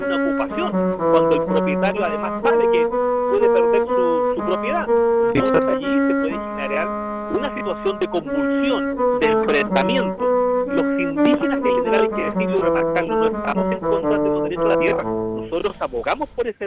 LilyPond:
\new Staff \with { instrumentName = "bassoon" } { \time 4/4 \tempo 4 = 124 cis'4 gis8 fis8 e4 fis4 | gis4 ais4 b4 ais4 | b4 gis4 ais4 c'4 | cis'4 gis2.~ |
gis4 cis'4. b8 a8 gis8 | fis4 b4 cis'4 d'8 cis'8 | b8 a8 gis8 fis8 e4 a8 gis8 | fis8 e8 d4 e4 a,4 | }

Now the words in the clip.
una ocupación, cuando el propietario además sabe que puede perder su, su propiedad. Entonces allí se puede generar una situación de convulsión, de enfrentamientos. Los indígenas en general, hay que decirlo y remarcarlo, no estamos en contra de los derechos a la tierra. Nosotros abogamos por ese